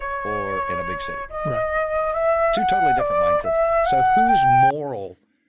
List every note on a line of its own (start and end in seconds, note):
0.00 1.28 C#5
1.29 2.13 D#5
2.13 2.56 E5
2.56 2.99 F#5
2.99 3.41 D5
3.44 3.86 E5
3.86 4.28 F#5
4.28 4.71 G5